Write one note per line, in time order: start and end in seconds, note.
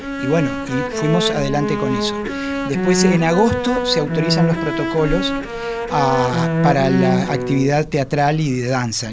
0.00 0.68 C#4
0.68 0.90 B3
0.90 1.35 A3
1.35 2.25 G#3
2.27 2.73 C#4
2.74 3.17 F#3
3.17 4.07 B3
4.08 4.53 E3
4.55 4.98 E4
4.98 5.43 C#4
5.44 5.88 A#3
5.88 6.32 B3
6.32 6.77 E3
6.77 7.22 F#3
7.23 7.68 B2